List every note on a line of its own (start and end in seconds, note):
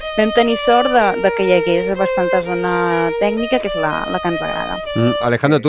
0.00 0.48 D#5
0.48 0.96 D5
0.96 1.93 A#4
1.95 2.43 C5
2.44 3.37 A#4
3.37 3.61 D#5
3.65 3.88 D5
3.88 4.85 D#5
4.85 5.30 D5